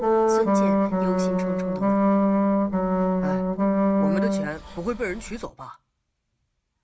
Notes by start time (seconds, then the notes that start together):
0.00 A3
0.44 G3
0.90 F#3
1.80 G3
2.71 F#3
3.57 G3